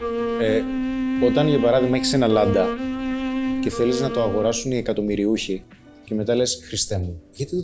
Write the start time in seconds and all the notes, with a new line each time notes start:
0.00 A#3
0.44 C4
2.30 A#3
2.76 C4
3.71 A#3